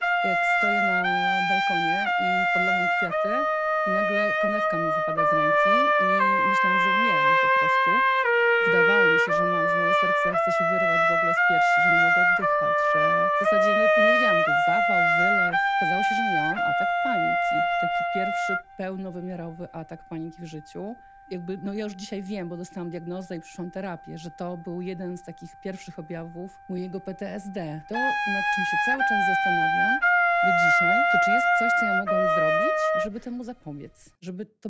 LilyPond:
\new Staff \with { instrumentName = "trumpet" } { \time 4/4 \tempo 4 = 58 f''4 g''4 f''4 dis''4~ | dis''4 d''4 c''2 | ais'4 d''4 e''4 f''4 | d''4 dis''4 f''4 g''4 |
f''2 g''2~ | g''1~ | g''2. gis''4 | g''4 f''2 dis''4 | }